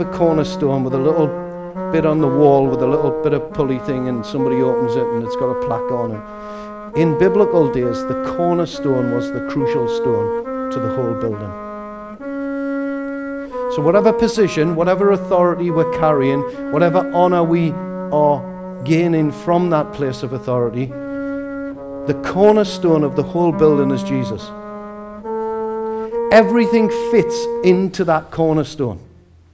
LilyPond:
\new Staff \with { instrumentName = "bassoon" } { \time 4/4 \tempo 4 = 69 fis4 f4 fis8 e8 dis4 | gis4 ais4 b4 gis4 | ais4 c'4 cis'4 ais4 | c'4 gis4 cis'4. b8 |
ais8 gis8 fis4 b4 cis'4 | fis2 gis2 | cis'4 cis4 fis4 g4 | gis4 a4 ais2 | }